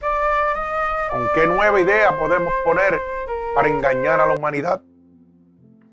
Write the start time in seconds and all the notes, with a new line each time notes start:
0.01 D5
0.54 D#5
1.08 D5
1.64 C5
3.27 A#4
3.83 C5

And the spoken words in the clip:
¿Con qué nueva idea podemos poner para engañar a la humanidad?